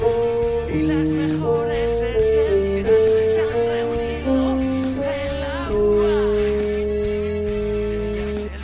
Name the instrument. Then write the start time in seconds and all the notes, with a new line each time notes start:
tuba
0.00 A#3
0.70 D#3
1.43 A#3
2.13 A3
2.47 G3
2.84 A3
3.52 A#3
4.24 C4
4.95 C#4
5.66 G#3